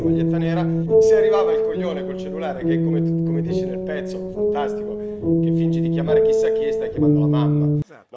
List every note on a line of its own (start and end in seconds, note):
0.00 0.87 E3
0.89 1.74 A3
1.74 2.60 F#3
2.60 3.47 E3
3.49 4.35 F#3
4.35 5.22 G#3
5.22 6.06 E3
6.06 6.93 A3
6.97 7.82 D3